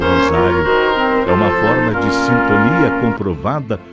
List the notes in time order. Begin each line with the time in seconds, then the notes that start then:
0.00 A#3 C#4 C5 C#5
0.33 F4 A#4
0.61 D#3 F#4 C5
0.94 C4
1.25 F3 F4 A4
1.61 D#4
1.90 A#2 C#4 F4 A#4